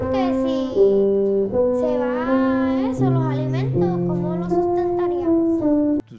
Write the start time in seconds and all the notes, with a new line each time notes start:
0.00 C4
0.75 G3
1.51 B3
2.26 C4
2.97 C3
3.74 F3
4.50 F4
5.23 E4
5.60 D4